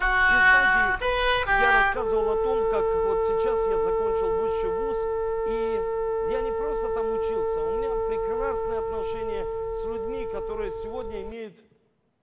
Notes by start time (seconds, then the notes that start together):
0.00 F#4
1.00 B4
1.46 G4
1.95 A4